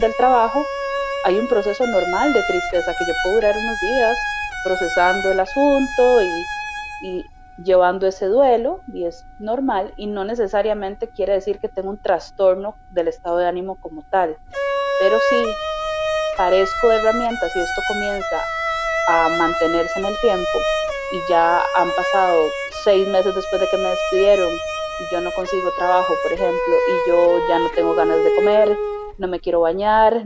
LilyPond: \new Staff \with { instrumentName = "violin" } { \time 4/4 \tempo 4 = 66 cis''2 f''4 fis''8. gis''16~ | gis''4 fis''4 gis''2 | fis''1~ | fis''1 |
cis''4 dis''4 e''4 fis''4 | e''2 dis''4 cis''4~ | cis''4 dis''2. | cis''4 b'4 ais'8 gis'4. | }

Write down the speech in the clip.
del trabajo, hay un proceso normal de tristeza que yo puedo durar unos días procesando el asunto y, llevando ese duelo y es normal y no necesariamente quiere decir que tenga un trastorno del estado de ánimo como tal, pero sí carezco de herramientas y esto comienza a mantenerse en el tiempo y ya han pasado seis meses después de que me despidieron y yo no consigo trabajo, por ejemplo, y yo ya no tengo ganas de comer, no me quiero bañar,